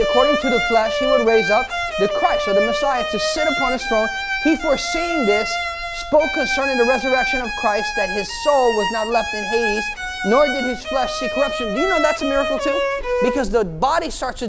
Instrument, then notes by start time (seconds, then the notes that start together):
violin
0.00 D5
0.41 F5
0.84 D5
1.25 G5
1.69 F5
1.90 D#5
2.10 D5
2.94 D#5
3.36 F5
3.79 G5
4.59 F5
6.19 G5
6.61 G#5
7.00 G5
7.44 G#5
8.28 A#5
9.11 G#5
9.96 F#5
10.84 D#5
11.75 E5
12.20 D#5
12.58 C#5
13.03 B4